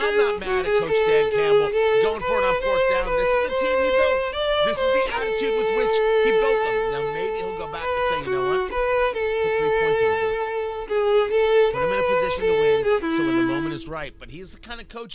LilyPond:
\new Staff \with { instrumentName = "violin" } { \time 4/4 \tempo 4 = 138 gis'4 fis'8 gis'8 a'4 gis'4 | a'4 b'4 c''4 b'4 | c''2 d''4 c''8. ais'16 | a'1~ |
a'2 b'4 fis'4 | b'4 a'2.~ | a'4 gis'4 a'4 b'4~ | b'8 a'4 gis'8 e'2 | }